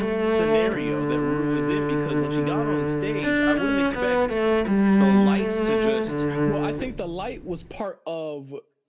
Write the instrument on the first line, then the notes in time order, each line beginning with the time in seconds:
cello
0.00 A3
0.73 D3
3.23 D4
3.57 C#4
3.94 B3
4.29 A3
4.67 G3
5.38 A3
6.07 D3